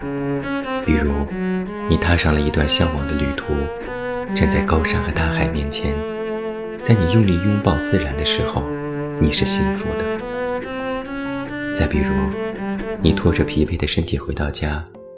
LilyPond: \new Staff \with { instrumentName = "cello" } { \time 4/4 \tempo 4 = 141 cis4 cis'8 c'8 ais8 gis8 fis4 | gis4 ais4 c'4 cis'4 | ais4 b4 g4 gis4 | e4 a2. |
b4 cis'4 d'4 a4 | d2 g4 a4 | b4 c'4 cis'4 d'4 | g4 a8 g8 a8 g,8 d4 | }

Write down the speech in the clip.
比如，你踏上了一段向往的旅途。站在高山和大海面前，在你用力拥抱自然的时候，你是幸福的。再比如，你拖着疲惫的身体回到家，